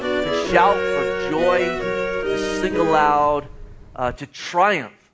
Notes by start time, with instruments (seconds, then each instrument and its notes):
0.00 tuba B3, cello D4, clarinet F#4, violin D5
0.24 cello E4, clarinet G#4
0.46 tuba F#3, cello F#4, clarinet A#4, violin C#5
1.34 tuba B3, clarinet B4, violin D#5
1.59 violin E5
1.78 tuba F#3, clarinet A#4, violin C#5
2.21 tuba G3, cello D#4, violin D#5
2.69 tuba G#3, clarinet G#4, violin B4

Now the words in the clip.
to shout for joy, to sing aloud, uh, to triumph.